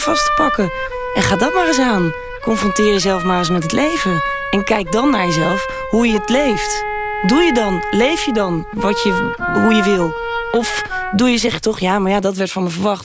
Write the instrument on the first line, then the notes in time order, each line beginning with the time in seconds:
oboe
0.00 D5
0.59 C5
0.90 B4
2.40 C#5
3.00 D#5
3.60 C#5
4.85 C5
6.06 G#4
8.76 A#4
9.38 F4
9.99 A#4
10.60 G#4
10.89 F#4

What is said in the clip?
vast te pakken. En ga dat maar eens aan. Confronteer jezelf maar eens met het leven. En kijk dan naar jezelf hoe je het leeft. Doe je dan, leef je dan wat je, hoe je wil? Of doe je zeg toch, ja, maar ja, dat werd van me verwacht.